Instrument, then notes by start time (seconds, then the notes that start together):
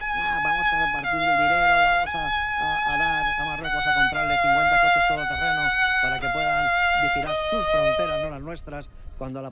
violin
0.00 G#5
1.03 F5
2.05 G#5
3.63 F#5
4.14 F5
5.17 F#5
6.21 F5
7.26 D#5